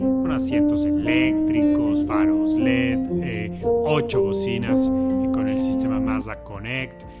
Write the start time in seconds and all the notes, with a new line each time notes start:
0.00 C4
0.50 D4
1.05 D#4
1.54 D4
2.10 D#4
2.59 C4
3.09 F3
3.63 A#3
4.12 G3
4.67 C4